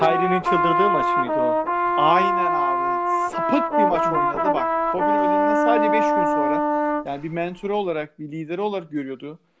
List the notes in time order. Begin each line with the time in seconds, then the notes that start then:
0.00 F#4
0.45 F4
1.26 D#4
1.66 F4
3.32 E4
3.71 D4
3.93 E4
4.13 F4
4.36 E4
4.44 D4
4.56 E4
4.98 D4